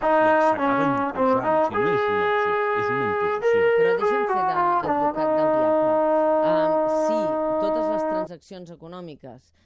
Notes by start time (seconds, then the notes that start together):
0.02 D#4
0.57 C#4
1.15 C4
1.42 D#4
1.73 G#4
3.41 A#4
4.00 G#4
4.28 F#4
4.55 F4
4.86 D4
5.14 D#4